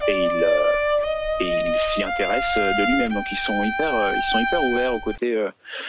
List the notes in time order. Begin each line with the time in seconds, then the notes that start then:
0.00 D5
1.03 D#5
2.05 F5
3.09 G5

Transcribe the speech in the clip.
et il et il s'y intéresse de lui-même. Donc ils sont hyper ils sont hyper ouverts au côté